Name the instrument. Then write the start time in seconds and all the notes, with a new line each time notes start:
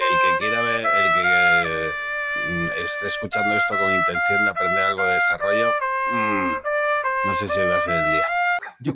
trumpet
0.00 C5
0.40 D5
0.83 E5
1.23 F5
1.63 D5
3.32 F5
3.71 E5
4.13 F5
4.55 E5
4.97 F5
5.40 D5
5.80 C5
6.63 D5
7.03 C5
7.48 D5
7.87 E5
8.28 F5